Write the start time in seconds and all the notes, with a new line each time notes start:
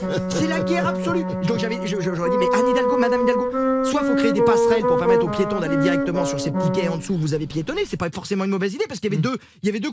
0.00 F#3
2.22 B3
3.51 C4
3.94 C#4
4.36 A#3
4.80 B3
5.03 A#3
5.24 G#3
5.63 C#4
6.12 C#3
6.52 F#3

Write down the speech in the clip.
C'est la guerre absolue. Donc j'avais, j'aurais dit, mais Anne Hidalgo, Madame Hidalgo, soit faut créer des passerelles pour permettre aux piétons d'aller directement sur ces petits quais en dessous où vous avez piétonné. C'est pas forcément une mauvaise idée parce qu'il y avait deux, il y avait deux